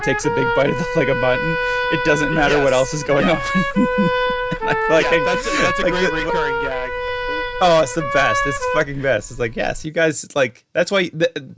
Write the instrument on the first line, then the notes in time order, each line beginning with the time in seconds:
oboe
0.00 G#4
0.23 A#4
0.65 B4
3.09 C#5
3.20 D#5
3.31 C#5
3.74 B4
4.60 A4
5.00 B4
5.43 C#5
5.85 B4
6.27 A#4
6.70 B4
7.98 C#5
8.60 B4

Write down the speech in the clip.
takes a big bite of the leg of mutton. It doesn't matter what else is going yeah. on. and I feel like yeah, that's a, that's a like great the- recurring gag. Oh, it's the best. It's fucking best. It's like, yes, you guys like that's why th-